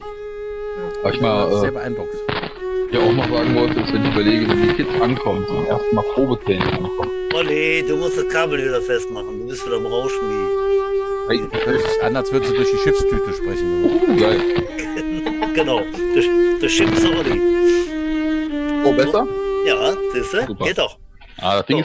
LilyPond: \new Staff \with { instrumentName = "viola" } { \time 4/4 \tempo 4 = 94 gis'1 | fis'8 f'8 dis'4 cis'8 dis'8 f'8 fis'8 | gis'2 fis'2~ | fis'2. g'4~ |
g'2 a'4 g'4~ | g'4 f'2 dis'4~ | dis'4 f'4 e'4 f'4 | dis'4 d'4 g'2 | }